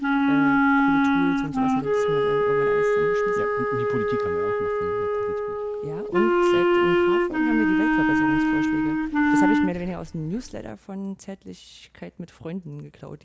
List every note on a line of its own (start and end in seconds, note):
0.00 1.49 C#4
1.52 1.81 C4
1.81 6.12 G#4
6.12 7.30 F4
7.30 9.08 D#4
9.11 9.71 D4